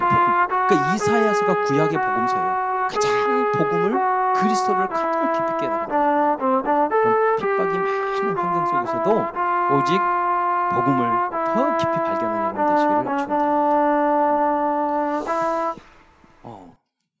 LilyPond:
\new Staff \with { instrumentName = "trombone" } { \time 4/4 \tempo 4 = 122 f'4 fis'4 gis'2 | fis'2 gis'2 | fis'2 e'2 | d'4 c'8 d'8 a'4 g'4~ |
g'4 f'4 e'4 f'4~ | f'2. e'4~ | e'4. d'4 cis'8 d'4~ | d'2. e'4 | }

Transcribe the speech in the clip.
복음. 그러니까 이사야서가 구약의 복음서예요. 가장 복음을 그리스도를 가장 깊이 깨달은 사람이에요. 이런 핍박이 많은 환경 속에서도 오직 복음을 더 깊이 발견한 여러분 되시기를 축원드립니다. 음. 어,